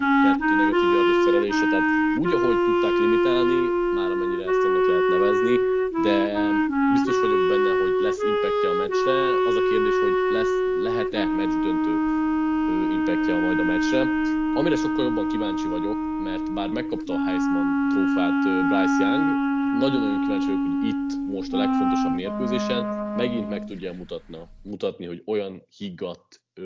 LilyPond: \new Staff \with { instrumentName = "clarinet" } { \time 4/4 \tempo 4 = 81 cis'8 dis'8 f'4 dis'4 f'4~ | f'2 fis'2 | e'8 dis'8 cis'8 fis'4. gis'4 | fis'2. dis'4~ |
dis'1~ | dis'2. cis'4~ | cis'1~ | cis'4 c'4 gis2 | }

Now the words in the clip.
kettő negatív yardos szerelése, tehát úgy, ahogy tudták limitálni, már amennyire ezt annak lehet nevezni, de biztos vagyok benne, hogy lesz impactja a meccsre. Az a kérdés, hogy lesz, lehet-e meccs döntő impactja majd a meccsre. Amire sokkal jobban kíváncsi vagyok, mert bár megkapta a Heisman trófát Bryce Young, nagyon-nagyon kíváncsi vagyok, hogy itt most a legfontosabb mérkőzésen megint meg tudja mutatni, mutatni hogy olyan higgadt